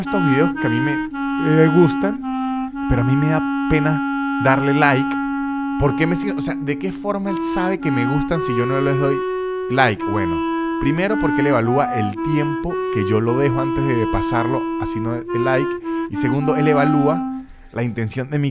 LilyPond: \new Staff \with { instrumentName = "clarinet" } { \time 4/4 \tempo 4 = 110 cis'4 dis'4 cis'2 | c'4 cis'2.~ | cis'1~ | cis'4~ cis'16 e'4 cis'4 fis'8.~ |
fis'2~ fis'16 e'4.~ e'16~ | e'16 d'4 b4 e'4 fis'8.~ | fis'16 e'2.~ e'8. | f'4 e'8 d'8 c'2 | }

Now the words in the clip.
estos videos que a mí me eh, gustan, pero a mí me da pena darle like ¿Por qué me sigue? O sea, ¿de qué forma él sabe que me gustan si yo no les doy like? Bueno, primero porque él evalúa el tiempo que yo lo dejo antes de pasarlo, así no el like. Y segundo, él evalúa la intención de mi